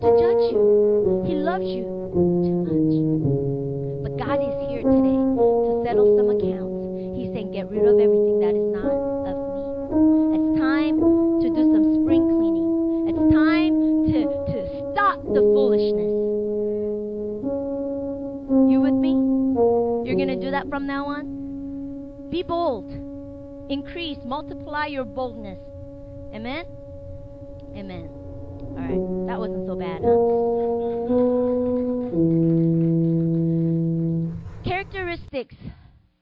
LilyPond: \new Staff \with { instrumentName = "tuba" } { \time 4/4 \tempo 4 = 56 ais8 gis8 fis4 f8 dis8 cis4 | cis'8 c'8 ais8 gis8 fis4~ fis16 gis8.~ | gis16 cis'4 dis'4 e'8 dis'8 e'8.~ | e'16 dis'4 cis'4 gis4.~ gis16~ |
gis16 cis'4 c'4 ais8 fis8 cis'8.~ | cis'1~ | cis'2. fis4 | ais4 b4 e2 | }